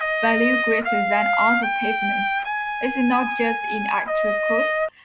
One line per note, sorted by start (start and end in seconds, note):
0.00 0.81 D#5
0.84 1.62 F5
1.62 2.43 G5
2.44 4.06 G#5
4.07 4.88 D#5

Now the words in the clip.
value greater than other pavements. It's not just in actual cost,